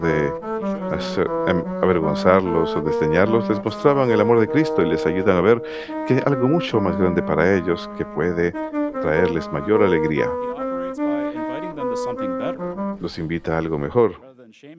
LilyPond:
\new Staff \with { instrumentName = "bassoon" } { \time 4/4 \tempo 4 = 148 e4 a8 g8 fis4 e4 | fis4 g4 a4 ais4 | g4 gis4 ais4 dis4~ | dis2~ dis8 dis'4 c'8~ |
c'8 g2 gis4.~ | gis4 dis'8 d'8 c'8 ais8 gis4 | ais4 b4 c'4 d'4 | dis'4 b4 c'4 f8 g8 | }